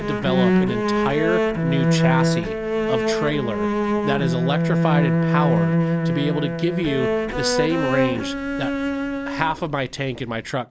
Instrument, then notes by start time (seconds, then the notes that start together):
cello
0.00 G#3
0.24 F#3
0.67 G#3
1.10 A3
1.55 E3
2.44 A3
3.32 G#3
4.19 E3
6.84 A3
7.32 B3
7.70 C4
8.18 C#4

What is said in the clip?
develop an entire new chassis of trailer that is electrified and powered to be able to give you the same range that half of my tank in my truck